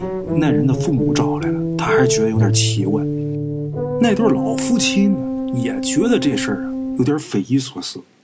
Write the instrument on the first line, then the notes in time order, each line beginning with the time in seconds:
tuba
0.00 F#3
0.26 E3
0.45 D3
0.70 C#3
0.96 D3
1.40 E3
1.86 A3
2.34 A2
2.78 D3
3.75 B3
4.18 C4